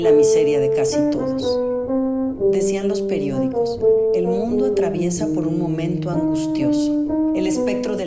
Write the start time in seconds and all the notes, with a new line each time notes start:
0.01 A3
0.92 D4
1.17 C4
1.42 B3
1.87 C4
2.39 G3
3.32 C4
3.53 A#3
3.80 A3
4.24 A#3
4.50 G#3
4.72 G3
4.95 F3
5.16 D#3
6.13 D#4
6.59 D4
7.09 D#4
7.55 B3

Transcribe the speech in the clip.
la miseria de casi todos. Decían los periódicos, el mundo atraviesa por un momento angustioso. El espectro de